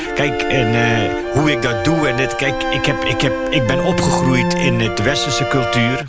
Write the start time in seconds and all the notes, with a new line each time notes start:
0.00 F4 A4 F5
0.07 D4
1.22 A#3 D5 G5
2.43 C4 E4 C5
3.65 F3 F4 A5
4.83 A#3 D5 F5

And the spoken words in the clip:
Kijk, en uh, hoe ik dat doe. En dit, kijk, ik, heb, ik, heb, ik ben opgegroeid in het westerse cultuur.